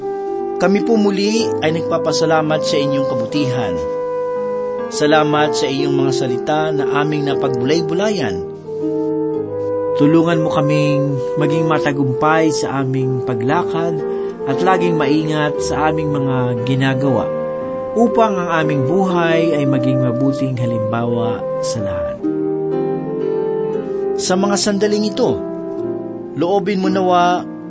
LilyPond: \new Staff \with { instrumentName = "horn" } { \time 4/4 \tempo 4 = 73 g'4. a'8 b'4 c''4 | b'2 a'4 g'4~ | g'2~ g'8 a'4 b'8~ | b'8 c''4 b'4 a'4 g'8~ |
g'4. a'4 b'4.~ | b'8 c''2. d''8~ | d''4 c''8 b'8 c''8 d''8 g'4 | a'4 g'8 f'8 e'2 | }